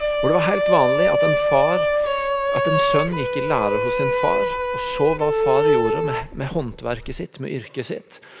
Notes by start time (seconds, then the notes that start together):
0.00 D5
2.05 C#5
3.11 B4
5.19 A4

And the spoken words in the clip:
Hvor det var helt vanlig at en, far, at en sønn gikk i lære hos sin far, og så hva far gjorde med, med håndverket sitt, med yrket sitt.